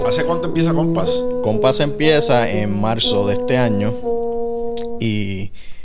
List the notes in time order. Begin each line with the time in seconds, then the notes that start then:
0.00 B3
0.51 E3
1.03 B3
1.51 G#3
2.01 A#3
2.51 F#3
3.04 B3
4.02 A#3